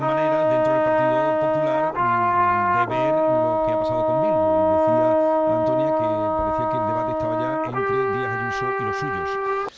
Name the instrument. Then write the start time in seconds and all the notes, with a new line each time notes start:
trombone
0.00 D#4
1.95 F4
2.88 D#4
7.73 G4